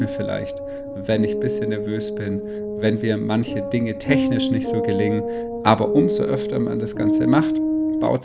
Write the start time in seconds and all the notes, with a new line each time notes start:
0.00 C#4
1.14 G#3
3.47 C#4
4.05 C4
4.63 A#3
5.79 G#3
6.95 D#4